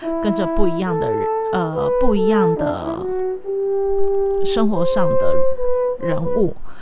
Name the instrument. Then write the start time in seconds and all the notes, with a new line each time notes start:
horn
0.02 E4
0.86 A4
1.72 B4
2.15 A4
2.56 D4
2.82 E4
2.97 F#4
3.43 G4
4.71 C5
5.56 B4
5.99 C5
6.23 B4